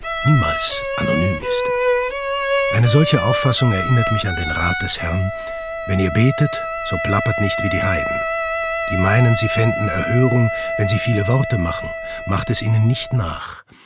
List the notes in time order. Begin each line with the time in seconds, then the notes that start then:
0.03 E5
0.70 C#5
1.41 B4
2.10 C#5
2.84 D5
3.56 E5
4.24 F#5
4.98 E5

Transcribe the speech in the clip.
niemals anonym ist. Eine solche Auffassung erinnert mich an den Rat des Herrn, wenn ihr betet, so plappert nicht wie die Heiden. Die meinen, sie fänden Erhörung, wenn sie viele Worte machen, macht es ihnen nicht nach.